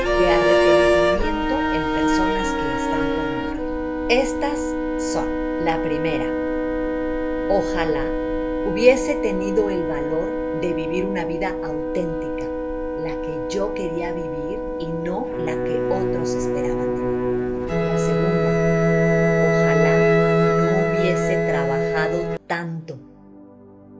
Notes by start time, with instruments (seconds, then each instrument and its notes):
0.00 cello A#3, viola F4, violin D5 A#5
1.19 cello D#4, viola D#4, violin A#4 F#5
2.41 cello C#4
3.56 cello B3, violin B4
15.32 cello B2
17.67 cello E3, viola G#4, violin E5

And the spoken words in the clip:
de arrepentimiento en personas que están por morir. Estas son, la primera, ojalá hubiese tenido el valor de vivir una vida auténtica, la que yo quería vivir y no la que otros esperaban de mí. La segunda, ojalá no hubiese trabajado tanto.